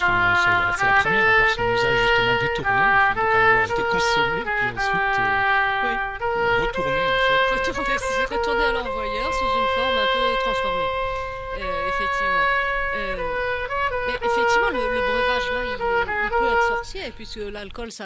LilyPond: \new Staff \with { instrumentName = "oboe" } { \time 4/4 \tempo 4 = 114 f'4. g'8 a'4 ais'4~ | ais'4 g'4 a'4 ais'4~ | ais'8 gis'8 g'2~ g'8. ais'16~ | ais'8. c''2 cis''8 c''8 ais'16~ |
ais'8. c''2.~ c''16~ | c''2 cis''2~ | cis''4 b'4 cis''8 b'8 ais'4 | b'2 ais'8 gis'8 ais'4 | }